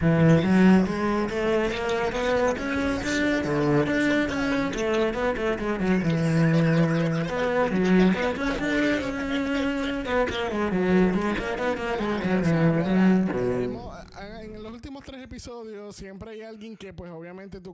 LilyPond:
\new Staff \with { instrumentName = "cello" } { \time 4/4 \tempo 4 = 140 e4 fis4 gis4 a4 | ais4 b4 cis'4 d'4 | d4 d'4 cis'4 a4 | b8 a8 gis8 fis8 e2~ |
e4 b4 fis4 b8 cis'8 | d'4 cis'2~ cis'8 b8 | ais8 gis8 fis4 gis8 ais8 b8 ais8 | gis8 fis8 e4 fis4 b,4 | }